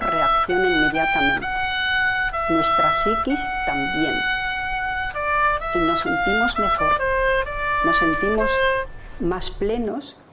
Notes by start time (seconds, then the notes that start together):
0.00 E5
0.48 F#5
0.93 G5
1.41 F#5
2.32 E5
3.29 F#5
5.14 D5
5.60 E5
6.05 F5
6.55 E5
6.77 D5
6.98 C5
7.45 D5
8.38 C5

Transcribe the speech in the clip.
reacciona inmediatamente, nuestra psiquis también, y nos sentimos mejor, nos sentimos más plenos,